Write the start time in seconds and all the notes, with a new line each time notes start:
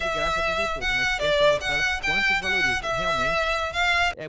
0.00 E5
0.81 F#5
1.19 D5
1.60 F#5
2.02 G5
2.41 F#5
2.82 E5
3.72 F5